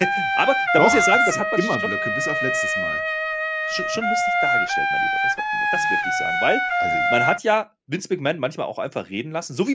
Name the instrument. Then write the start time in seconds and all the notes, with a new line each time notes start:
trumpet
0.00 G5
0.66 F5
1.30 D#5
4.00 F5
4.68 G5
5.37 G#5
6.03 F#5
6.70 F5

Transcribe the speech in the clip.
aber da Doch, muss ich sagen, das hat man immer Blöcke, bis auf letztes Mal schon, schon lustig dargestellt, mein Lieber. Das, das möchte ich sagen. Weil also ich, man hat ja Vince McMahon manchmal auch einfach reden lassen, so wie